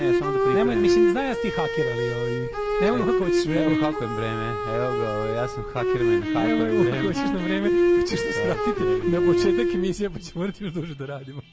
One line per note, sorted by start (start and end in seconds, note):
0.00 0.22 F4
0.22 0.68 G4
0.73 1.16 F4
1.16 2.52 A#4
2.52 2.99 G#4
2.99 3.22 F#4
3.23 3.46 F4
3.46 3.92 D#4
3.92 5.76 G#4
5.76 5.99 F#4
5.99 6.21 F4
6.21 6.67 D#4
6.69 6.93 F4
6.94 7.12 D#4
7.12 7.36 C#4
7.38 7.62 D#4
7.62 8.08 F4
8.10 8.55 A#4
8.55 8.76 G#4
8.76 8.99 F#4
9.01 9.94 F4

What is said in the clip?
Ne, samo da pripremim. Nemoj, mislim, znam ja si ti haker, ali ovaj, nemoj E, kako hoćeš vreme. Evo kako je vreme, evo ga, ovo, ja sam hakerman, Nemoj hakujem kako vreme. hoćeš na vreme, pa ćeš nas vratiti na početak emisije, pa ćemo morati još duže da radimo.